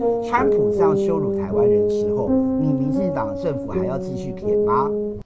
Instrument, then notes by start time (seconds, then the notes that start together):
tuba
0.00 A#3
0.38 G#3
0.75 G3
1.51 G#3
2.26 C4
2.93 C#4
3.73 F#3
4.41 G#3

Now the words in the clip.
川普这样羞辱台湾人的时候，你民进党政府还要继续舔吗？